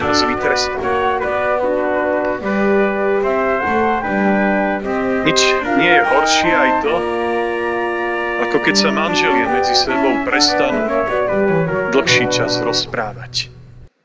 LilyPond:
<<
  \new Staff \with { instrumentName = "flute" } { \time 4/4 \tempo 4 = 149 d''2 fis''4 d''4 | b'2 d''2 | e''4 fis''4 g''2 | dis''2 f''4 g''4 |
a''4 ais''2.~ | ais''2~ ais''8 a''4 g''8~ | g''8 a''8 gis''8 fis''4 e''4 d''8~ | d''8 cis''4. b'2 | }
  \new Staff \with { instrumentName = "trumpet" } { \time 4/4 a'4 b'4 cis''4 b'4 | fis'2 b'2 | c''2 b'2 | g'4 c''4 ais'2 |
c''4 d''2.~ | d''1~ | d''8 e''4 a'8 d''8 b'8 cis''4 | b'4 ais'4 fis'2 | }
  \new Staff \with { instrumentName = "horn" } { \time 4/4 fis'1 | d'2 g'2~ | g'4 a'4 d'2 | c'4 g'4 f'4 dis'4~ |
dis'4 f'2.~ | f'4. d'8 e'8 fis'4 g'8 | fis'8 e'4 d'4. cis'8 fis'8 | g'4 fis'8 e'8 d'2 | }
  \new Staff \with { instrumentName = "double bass" } { \time 4/4 d'4 b4 ais4 b4~ | b2 g2 | c'4 a4 g2 | c'2 d'4 dis'4 |
c'4 ais2.~ | ais4. g4 d'8 cis'8 b8~ | b8 cis'4 d'8 b8 gis8 ais8 b8 | g8 e8 fis4 b,2 | }
>>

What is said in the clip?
nás vytrestali. Nič nie je horšie aj to, ako keď sa manželia medzi sebou prestanú dlhší čas rozprávať.